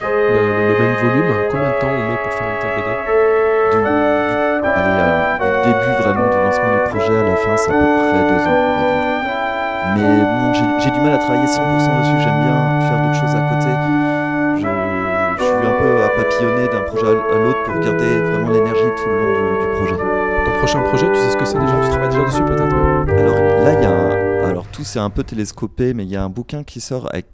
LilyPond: <<
  \new Staff \with { instrumentName = "trumpet" } { \time 4/4 \tempo 4 = 78 dis''2 e''2~ | e''4 fis''4 g''4 fis''4 | d''4 e''4 fis''4 g''4~ | g''4 fis''2.~ |
fis''2. e''4 | d''2 cis''4 b'4 | cis''2 d''4 b'4 | a'8 b'16 c''16 a'4 g'2 | }
  \new Staff \with { instrumentName = "horn" } { \time 4/4 c''2 cis''2~ | cis''4 d''2 cis''4 | b'4 a'2 b'4 | a'1~ |
a'1 | b'2 a'4 gis'4 | a'2. g'4~ | g'4 fis'4 d'2 | }
  \new Staff \with { instrumentName = "trombone" } { \time 4/4 gis'1 | a'2 e'4 fis'4~ | fis'4 e'4 d'2 | e'4 d'2.~ |
d'2. e'4 | fis'4 e'2.~ | e'2 d'2 | e'4 d'8 c'8 ais2 | }
  \new Staff \with { instrumentName = "tuba" } { \time 4/4 gis2 cis'2 | a4 d'4 cis'8 b8 ais4 | b4 cis'4 d'4 b4 | cis'4 d'2 d4~ |
d2 d'4 cis'4 | b8 a8 gis4 a4 e4 | a4 g4 fis4 g4 | c4 d4 g,2 | }
>>